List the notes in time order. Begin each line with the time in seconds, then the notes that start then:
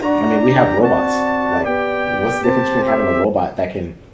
0.00 D4 F#4 D5 A#5
0.43 G4
0.81 C4 F#4 A5
1.64 B3 G4 G5
2.43 C4 C5 A5
2.86 E5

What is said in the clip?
I mean, we have robots. Like, what's the difference between having a robot that can